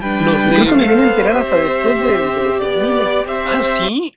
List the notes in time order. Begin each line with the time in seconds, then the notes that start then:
0.00 G3 D4 B4 G5
0.64 A3 A4 C5 F5
0.99 B3
1.29 C4 G4 E5
2.59 B3 D5
3.25 C4 C5 E5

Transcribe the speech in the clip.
Los y creo que me vine a enterar hasta después de, de los 2000, ¿eh? Ah, sí.